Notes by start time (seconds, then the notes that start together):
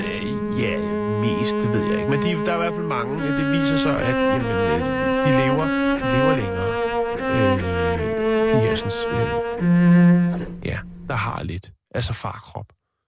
0.00 G#3
3.17 C#4
4.00 C4
4.40 A#3
4.79 C4
5.59 C#4
5.99 C4
6.38 A#3
7.19 C4
7.60 A#3
7.98 A3
8.78 A#3
9.60 F3